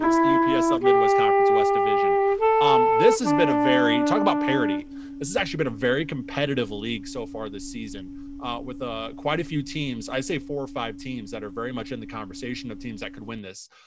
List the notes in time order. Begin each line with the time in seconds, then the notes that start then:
0.00 E4
0.80 G4
2.37 A4
3.21 D4
4.81 C#4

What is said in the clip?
It's the UPSL Midwest Conference West Division. Um, this has been a very talk about parity. This has actually been a very competitive league so far this season, uh, with uh, quite a few teams. I say four or five teams that are very much in the conversation of teams that could win this